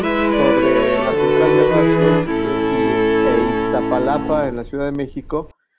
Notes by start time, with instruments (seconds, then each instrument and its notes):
0.00 cello G#3, viola E4, violin B4 E5
0.31 violin D5
0.57 cello A3, violin C#5
0.86 viola F#4, violin A4
1.01 viola G4
1.12 cello D3, viola F#4, violin B4
1.69 cello E3, viola E4, violin G#4
1.98 viola D4
2.25 cello A2, viola C#4, violin E4 A4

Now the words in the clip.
sobre la central de abastos y, e Iztapalapa en la Ciudad de México,